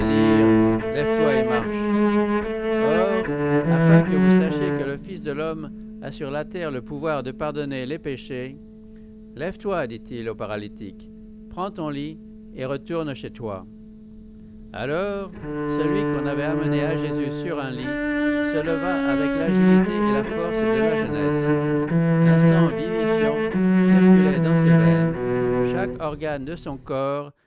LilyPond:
\new Staff \with { instrumentName = "cello" } { \time 4/4 \tempo 4 = 74 a,4 a4 gis4 a4 | d8 e8 fis8 d8 a2~ | a1~ | a1~ |
a2. d4~ | d2 d'4 cis'4 | fis8 gis8 a4 d4 e4 | a4 fis4 e4 b,4 | }